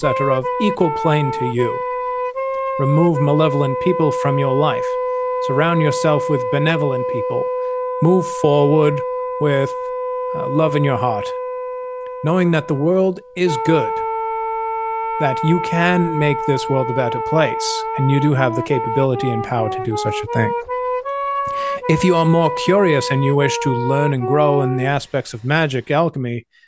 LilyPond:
\new Staff \with { instrumentName = "saxophone" } { \time 4/4 \tempo 4 = 77 c''8 b'8 a'4 b'4 c''4 | b'1~ | b'1~ | b'1~ |
b'4~ b'16 a'2~ a'8.~ | a'2.~ a'8 e'8 | a'8 g'8 fis'8 gis'8 ais'8 b'8 cis''4 | b'2 ais'4 fis'4 | }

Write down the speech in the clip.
that are of equal plane to you. Remove malevolent people from your life. Surround yourself with benevolent people. Move forward with uh, love in your heart, knowing that the world is good, that you can make this world a better place, and you do have the capability and power to do such a thing. If you are more curious and you wish to learn and grow in the aspects of magic, alchemy,